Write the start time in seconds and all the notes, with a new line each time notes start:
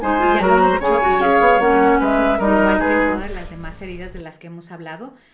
0.00 G#3 D#4 C5 G#5
0.19 F4
0.39 F#3 F#4 A#4 A#5
0.61 C5
0.79 C#3 G#4 C#5 G#5
1.01 F#4
1.19 C#4 G#4 F5
1.40 B3
1.59 A#3 C#4 F#5
1.99 G#3 B4 E5
2.38 G3 D#4 A#4 D#5
2.79 G#3 G#4 B4